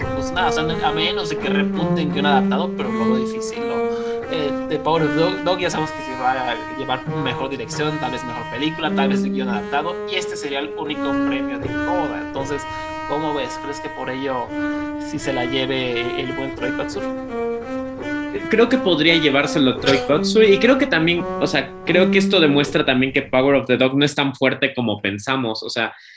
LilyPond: \new Staff \with { instrumentName = "double bass" } { \time 4/4 \tempo 4 = 85 c'8 ais8 gis4 g8 f8 g4 | a4 ais4 c'4 d'4 | dis'2 dis4 dis'4~ | dis'8 g4 gis2 cis'8~ |
cis'8 d'4 dis'2~ dis'8~ | dis'8 d'4 e'4 f'8 e'8 d'8 | c'8 ais8 c'8 d'8 e'8 c'8 d'8 c'8 | b8 g8 c'4 fis4 g4 | }